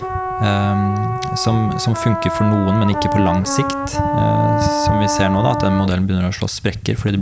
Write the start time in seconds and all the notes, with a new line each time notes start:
0.00 F#4
1.92 E4
2.92 D4
3.42 C#4
3.92 D4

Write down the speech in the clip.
Um, som, som, funker for noen, men ikke på lang sikt. Uh, som vi ser nå, da, at den modellen begynner å slå sprekker fordi det